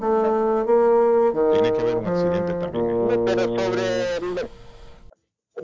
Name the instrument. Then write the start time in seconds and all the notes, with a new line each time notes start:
bassoon
0.00 A3
0.66 A#3
1.33 D#3
2.04 F3
2.71 A#2